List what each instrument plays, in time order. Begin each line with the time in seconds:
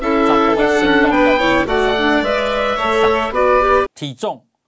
0.00 bassoon C#4, clarinet E4, violin A4, oboe E5
0.55 bassoon D4, clarinet D4, oboe F#5
0.83 bassoon C#4
1.09 bassoon B3, violin B4, oboe G5
1.38 clarinet E4, violin C#5
1.65 bassoon A3, clarinet F#4, violin D5, oboe F#5
1.98 clarinet D4
2.21 bassoon G#3, clarinet B4, oboe E5
2.76 bassoon A3, clarinet A4, violin C#5
3.30 bassoon B3, clarinet F#4, violin B4, oboe D5
3.60 clarinet G4